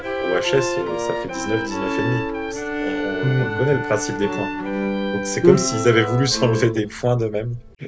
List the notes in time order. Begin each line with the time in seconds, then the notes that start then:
0.00 E4 G4 C5 G5
0.42 F4 A5
0.85 A#3 D5 A#5
1.27 C4 E4 C5 G5
1.48 A#4
1.69 C#4 A4 A5
2.33 G5
2.53 D4 F#5
4.20 F#3 A5
4.61 G3 B4 G5
5.47 C4 G4 E5
5.70 A4
5.90 G#3 B3 B4
6.29 A3 E4 A4 C5